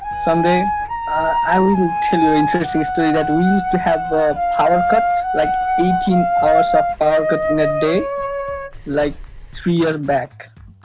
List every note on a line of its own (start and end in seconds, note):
0.00 0.87 G#5
0.88 1.73 A#5
1.73 2.60 G#5
2.61 4.35 F#5
4.35 5.21 F5
5.21 6.08 F#5
6.08 6.95 F5
7.00 7.85 D#5
7.85 8.72 C#5